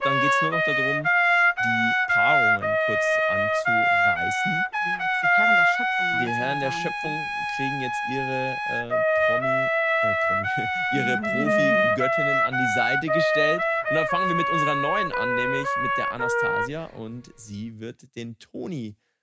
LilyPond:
\new Staff \with { instrumentName = "trumpet" } { \time 4/4 \tempo 4 = 115 cis''4 dis''4 f''4 fis''4 | f''4 dis''2 f''4 | fis''4 gis''8 fis''8 f''4 fis''4 | gis''1~ |
gis''4 dis''4 e''2 | fis''4. e''8 dis''4 e''4 | fis''4 dis''4 e''8 dis''8 cis''4~ | cis''4 b'4 cis''4 ais'4 | }